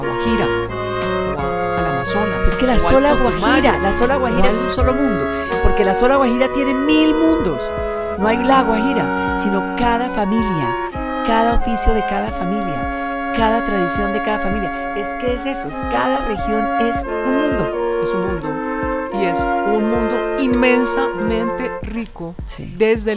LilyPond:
<<
  \new Staff \with { instrumentName = "flute" } { \time 4/4 \tempo 4 = 88 cis''4 dis''4 f''4 dis''4~ | dis''4 cis''4. dis''8 e''4 | fis''4 dis''2 e''4 | fis''2. ais''4 |
gis''4 fis''4 f''2~ | f''2~ f''8 fis''8 gis''4 | f''4 dis''4 cis''4 c''4 | f''4 dis''4 cis''4 c''4 | }
  \new Staff \with { instrumentName = "oboe" } { \time 4/4 ais'4 c''4 cis''2 | c''4 gis'4 ais'8 c''8 cis''4~ | cis''4 b'2. | ais'2~ ais'8. b'16 cis''4 |
dis''4 c''4 cis''2~ | cis''2. dis''4 | cis''4 c''4 ais'4 a'4 | ais'4 c''4 ais'4. a'8 | }
  \new Staff \with { instrumentName = "clarinet" } { \time 4/4 f'4 fis'4 gis'4 ais'4 | gis'8 fis'8 f'4 fis'4 gis'4 | fis'2. gis'4 | cis'2. fis'8 f'8 |
dis'4 gis'2.~ | gis'1~ | gis'4 f'2 dis'4 | f'1 | }
  \new Staff \with { instrumentName = "bassoon" } { \time 4/4 ais4 gis8 fis8 f4 fis4 | gis4 cis4 fis4 cis'4 | ais4 b4 ais4 gis4 | fis2. fis'4 |
c'4 gis4 cis'2~ | cis'2. c'4 | cis'4 a4 ais4 c'4 | cis'4 a4 ais4 f4 | }
>>